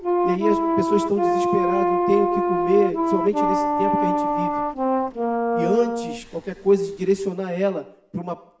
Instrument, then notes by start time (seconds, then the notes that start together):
saxophone
0.00 F4
0.37 E4
1.12 F4
2.91 E4
3.29 D4
4.74 C4
5.11 A#3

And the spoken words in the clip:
E aí as pessoas estão desesperadas, não têm o que comer, principalmente nesse tempo que a gente vive. E antes, qualquer coisa, de direcionar ela para uma